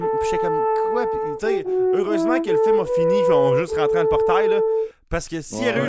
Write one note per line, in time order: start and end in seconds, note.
0.00 1.42 A4
1.43 1.64 G4
1.64 2.05 F#4
2.05 2.45 E4
2.45 2.85 A4
2.85 3.66 B4
3.67 4.90 A4